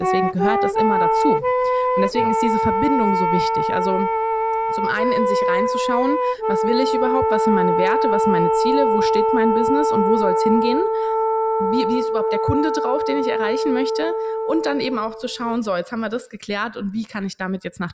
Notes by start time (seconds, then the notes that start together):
0.00 F#4
0.37 G4
0.72 A4
1.40 B4
2.12 A4
4.95 B4
6.37 A4